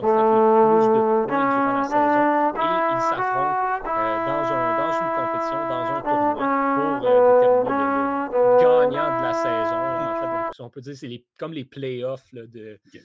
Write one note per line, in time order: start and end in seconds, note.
0.02 1.29 A3
1.29 1.90 C#4
1.90 2.54 D4
2.56 3.17 E4
3.17 3.81 F#4
3.85 6.04 E4
6.04 6.36 D4
6.38 7.02 C#4
7.02 7.66 B3
7.67 8.30 C#4
8.30 8.93 B3
8.93 10.52 E4